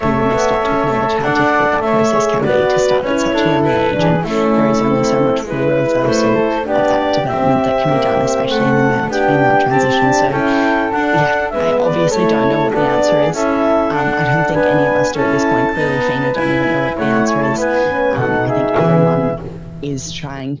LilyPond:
<<
  \new Staff \with { instrumentName = "clarinet" } { \time 4/4 \tempo 4 = 99 e''2 fis''4 e''4 | d''4 cis''4 b'4 a'4~ | a'4 b'4 c''4 d''4 | e''2 fis''4 g''4 |
a''4 g''4 fis''4 e''8 d''8 | cis''4 d''4 e''4 fis''4 | gis''4 a''2 gis''4 | fis''8 gis''16 a''16 gis''4 fis''8 e''4. | }
  \new Staff \with { instrumentName = "flute" } { \time 4/4 cis''2 d''4 cis''4 | b'4. a'4 gis'8 e'4~ | e'4 b'4. a'8 g'4~ | g'2 a'4 g'4~ |
g'4 a'2 b'4 | a'4. gis'8 a'2 | b'4 a'4 b'2 | cis''4 b'4 a'8 gis'4. | }
  \new Staff \with { instrumentName = "horn" } { \time 4/4 a'2.~ a'8 gis'8 | fis'4 e'4. d'8 cis'4 | c'4 e'2 d'4 | c'2. d'4 |
c'8 d'8 e'4 d'4 b4 | e'4 d'4 e'4 d'4~ | d'4 e'4 b4 e'4~ | e'4. cis'8 dis'4 b4 | }
  \new Staff \with { instrumentName = "double bass" } { \time 4/4 a8 b8 cis'8 a8 d'4 a4 | b4 cis'8 d'8 e'8 e8 a4~ | a4 gis4 a4 b4 | c'4 ais4 a4 b4 |
c'4 cis'4 d'4 gis4 | a4 b4 cis'4 d'4 | b4 cis'4 dis'4 e'4 | a4 b4 b,4 e4 | }
>>